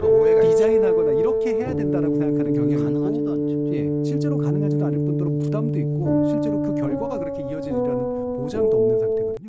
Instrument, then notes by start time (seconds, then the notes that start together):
tuba
0.00 A3
1.66 D3
6.05 D4
6.89 C#4
7.70 B3
8.56 A3